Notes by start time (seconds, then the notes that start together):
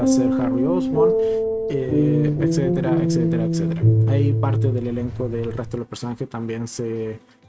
0.00 C4
0.93 A3
1.88 D3
2.38 E3
2.62 F3
2.83 E3
3.81 A2